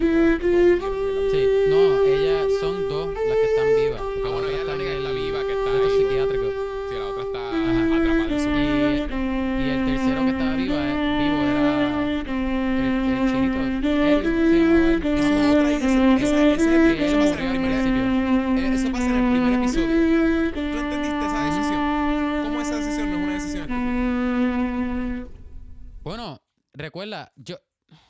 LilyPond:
\new Staff \with { instrumentName = "viola" } { \time 4/4 \tempo 4 = 76 e'8 f'8 g'2. | a'4 g'2.~ | g'4. e'4 d'4 c'8~ | c'4. d'2 c'8~ |
c'4. d'8 e'4 d'4 | c'8 d'8 e'8 d'8 c'2 | b4 e'4 d'2~ | d'2 b2 | }